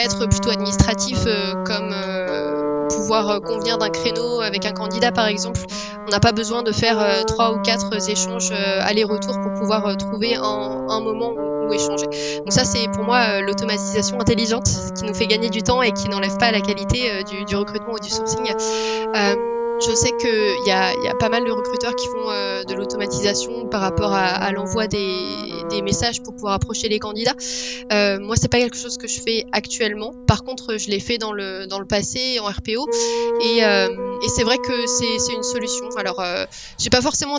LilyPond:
\new Staff \with { instrumentName = "bassoon" } { \time 4/4 \tempo 4 = 53 g4 fis4 d4 e4 | fis4 gis4 a8 g8 fis4 | g4 c4 d4 g4~ | g4 fis4 g4 gis4 |
a4 ais4 b2 | b,4 e8 fis8 gis8 e8 b4~ | b1~ | b4 ais4 b2 | }